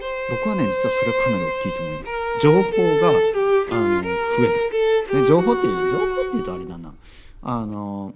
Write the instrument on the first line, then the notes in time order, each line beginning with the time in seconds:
violin
0.00 C5
2.05 A#4
2.71 A4
3.33 G4
3.70 F4
4.03 A#4
4.71 A4
5.08 G4
5.37 F#4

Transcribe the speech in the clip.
僕はね実はそれはかなり大きいと思います。情報があの増える、ね、情報っていう情報っていうとあれだな。あの